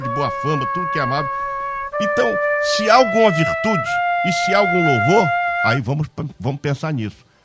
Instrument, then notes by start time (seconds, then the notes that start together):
trumpet
0.00 C#5
1.92 D5
2.89 E5
3.85 F5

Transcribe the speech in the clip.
de boa fama, tudo que é amável. Então, se há alguma virtude e se há algum louvor, aí vamos, vamos pensar nisso.